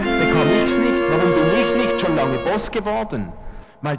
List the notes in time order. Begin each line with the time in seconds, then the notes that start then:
0.00 A3 C4 F4 F5
0.34 D#5
0.67 A#3 C#5
1.00 A#3